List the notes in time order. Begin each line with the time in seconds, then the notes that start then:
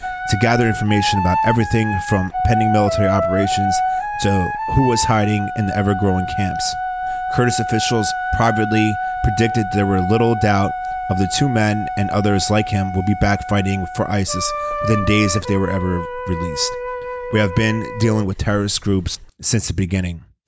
0.00 F#5
0.87 G#5
1.14 A5
1.57 G#5
2.31 F#5
2.86 E5
3.43 F#5
3.99 G#5
4.57 A5
5.16 F#5
14.27 D5
15.42 B4